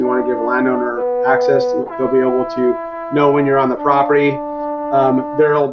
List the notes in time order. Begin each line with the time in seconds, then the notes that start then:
0.00 D4
0.92 B3
1.88 E4
3.75 D4